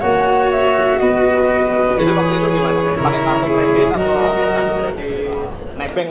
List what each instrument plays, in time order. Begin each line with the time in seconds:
0.00 tuba A#3, cello F#4, violin C#5, flute F#5
0.51 flute E5
0.98 tuba B3, violin B4, flute D#5
1.97 tuba E3, cello G#4, flute C#5
2.95 tuba C#3, cello E4, violin A#4
3.47 violin G#4
3.93 tuba F#3, cello F#4, violin A#4, flute D#5